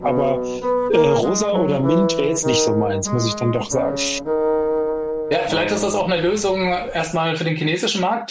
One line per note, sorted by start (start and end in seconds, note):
0.00 0.60 B2
0.60 0.91 B3
0.91 1.21 A#3
1.21 1.52 G#3
1.52 1.81 F#3
1.81 2.41 E3
2.41 3.02 D#3
3.04 3.65 G#3
3.70 4.24 C#3
4.24 5.47 D#3
5.47 6.08 G#2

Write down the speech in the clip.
Aber äh, rosa oder mint wäre jetzt nicht so meins, muss ich dann doch sagen. Ja, vielleicht ist das auch eine Lösung erstmal für den chinesischen Markt.